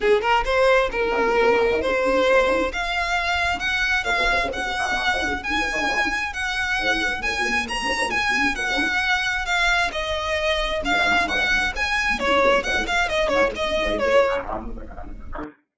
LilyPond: \new Staff \with { instrumentName = "violin" } { \time 4/4 \tempo 4 = 133 gis'8 ais'8 c''4 ais'2 | c''2 f''2 | fis''4 f''4 fis''2 | gis''2 fis''2 |
gis''4 ais''4 gis''4 fis''4~ | fis''4 f''4 dis''2 | f''4 fis''4 gis''4 cis''4 | fis''8 f''8 dis''8 cis''8 dis''4 cis''4 | }